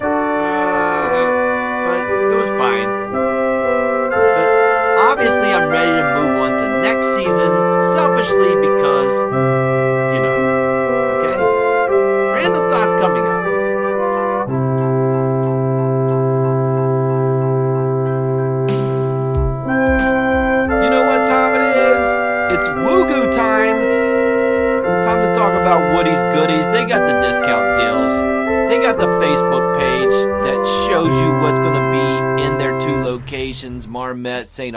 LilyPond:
<<
  \new Staff \with { instrumentName = "trumpet" } { \time 4/4 \tempo 4 = 58 d''2. e''4 | f''4 g''8 f''8 e''4 d''4~ | d''4 e''2 f''8 e''8 | d''2 c''2~ |
c''2. g''4 | f''2 e''2 | f''2 g''8 f''8 e''4 | d''2 c''2 | }
  \new Staff \with { instrumentName = "horn" } { \time 4/4 a'4 b'2 c''4~ | c''4 d''4. c''4. | b'4 c''2.~ | c''4 b'4 g'2~ |
g'2. c''4 | d''2 c''2~ | c''2 d''4. c''8~ | c''4 b'4 g'2 | }
  \new Staff \with { instrumentName = "trombone" } { \time 4/4 fis'2 g'2 | a'4 g'2 a'4 | g'2. f'8 g'8 | a'4 g'8 f'8 e'2~ |
e'1 | a'4 g'4.~ g'16 a'16 ais'4 | a'2 g'4. a'16 ais'16 | a'4 g'8 f'8 e'2 | }
  \new Staff \with { instrumentName = "tuba" } { \time 4/4 d'4 b4 g4 c'8 b8 | a4 b4 c'4 f4 | g4 c4 c'8 b8 a8 g8 | f4 g4 c2~ |
c2. c'4~ | c'4 b4 c'2 | f2 b4 c'4 | f4 g4 c2 | }
>>